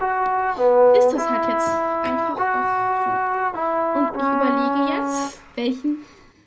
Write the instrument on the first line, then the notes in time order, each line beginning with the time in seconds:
trombone
0.00 F#4
0.56 B3
1.17 E4
2.38 F#4
3.53 E4
4.13 C#4